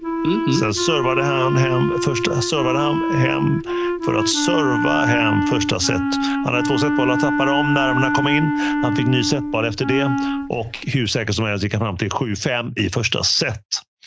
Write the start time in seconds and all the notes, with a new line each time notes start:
0.00 E4
0.74 F4
2.53 E4
3.63 F4
3.98 E4
4.32 D4
5.78 C#4
6.50 D4
9.76 C#4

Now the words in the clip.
Mm, mm, Sen servade han, hem första, servade han hem för att serva hem första set. Han hade två setbollar, tappade om, nerverna kom in. Han fick ny setboll efter det och hur säkert som helst gick han fram till 7-5 i första set.